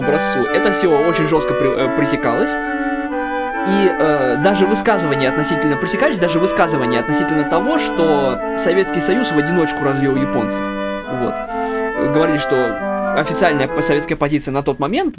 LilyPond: <<
  \new Staff \with { instrumentName = "flute" } { \time 4/4 \tempo 4 = 136 g''4 fis''4 e''4 d''4 | e''4 fis''2 g''4~ | g''4 fis''4 g''4 e''4~ | e''4 cis''4 d''4 cis''4 |
fis''2 e''2 | fis''2. d''4~ | d''4 e''4 f''8 e''8 d''4 | e''4 d''4 c''4 b'4 | }
  \new Staff \with { instrumentName = "oboe" } { \time 4/4 d''2 cis''4 b'4 | a'2. b'4 | a'2 b'4 a'4~ | a'2 b'4 a'4~ |
a'4 b'2 a'4~ | a'2. b'4~ | b'2 a'4. g'8~ | g'4. f'8 e'8 fis'8 gis'4 | }
  \new Staff \with { instrumentName = "clarinet" } { \time 4/4 b'4 a'4. g'8 fis'4 | e'4 d'2. | e'4 d'2 cis'4~ | cis'4 fis'4 e'2 |
d'2. cis'4 | d'1~ | d'4 b4 c'4 d'4 | c'4 b4 c'8 d'8 e'4 | }
  \new Staff \with { instrumentName = "bassoon" } { \time 4/4 g4 d'4 a4 b4 | cis'4 d'4 cis'4 b4 | cis'4 d'4 g4 a4~ | a2 gis4 a4 |
d'8 cis'8 b8 a8 g4 a4 | d2. g4~ | g4 gis4 a4 b4 | c'4 g4 a4 e4 | }
>>